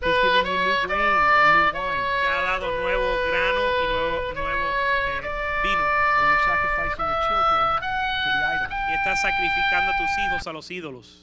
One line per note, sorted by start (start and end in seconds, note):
0.02 0.43 B4
0.43 0.87 C#5
0.89 1.74 D5
1.74 2.60 C#5
2.61 4.35 B4
4.35 5.22 C#5
5.22 6.96 D5
6.98 7.81 E5
7.81 8.68 F#5
8.70 10.42 G5